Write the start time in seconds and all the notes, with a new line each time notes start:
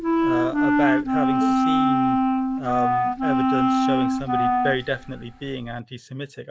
0.00 E4
0.50 D4
1.03 C4
2.63 B3
3.16 C4
4.24 B3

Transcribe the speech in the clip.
uh, about having seen um, evidence showing somebody very definitely being anti-Semitic?